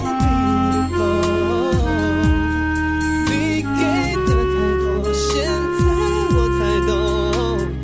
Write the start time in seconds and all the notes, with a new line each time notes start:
0.03 C4
0.90 F4
1.83 D#4
3.61 C#4
4.10 F#4
5.00 G#4
5.43 F4